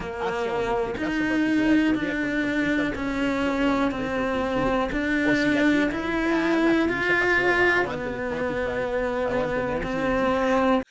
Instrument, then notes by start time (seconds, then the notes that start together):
cello
0.00 A#3
0.97 D#4
1.94 D4
2.95 C#4
3.91 C4
4.92 D4
5.91 E4
6.89 F4
7.85 B3
9.82 C4